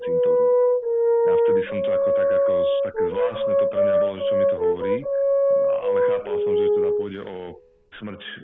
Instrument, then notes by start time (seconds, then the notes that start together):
horn
0.00 B4
0.82 A#4
1.67 C#5
2.94 A4
3.11 B4
3.32 C#5
3.72 D5
4.17 C#5
4.57 A4
4.79 B4
5.02 C#5
5.82 B4
6.26 G#4